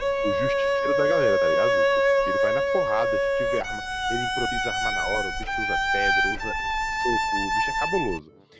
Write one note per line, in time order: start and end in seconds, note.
0.00 3.63 C#5
3.63 5.45 F#5
5.46 6.37 G5
6.39 8.19 A5